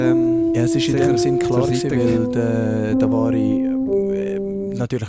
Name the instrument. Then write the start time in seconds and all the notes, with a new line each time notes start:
tuba
0.00 E4
0.95 F4
1.93 B3
2.90 C4
3.86 G3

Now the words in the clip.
Ähm, ja, es ist in dem Sinn klar gewesen, weil der, der Vari äh, natürlich